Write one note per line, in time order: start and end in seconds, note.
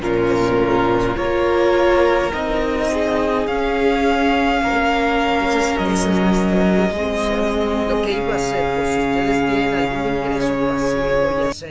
0.00 1.15 A#2
0.00 1.15 C#4
0.00 1.17 F4
0.00 1.17 A#4
1.15 2.32 A#3
1.15 2.31 F4
1.15 2.90 A#4
1.15 2.32 C#5
2.33 3.47 C4
2.33 3.48 D#4
2.33 3.46 D#5
2.93 4.62 G#4
3.46 4.61 C#4
3.46 6.94 C#4
3.46 5.77 F5
4.61 5.76 A#3
4.61 6.93 A#4
5.77 6.90 F#3
5.77 8.08 D#5
6.90 8.05 G#3
6.90 8.10 C4
6.90 11.52 G#4
8.10 11.52 C#3
8.10 11.52 C#4
8.10 10.40 F5
10.40 11.52 C#5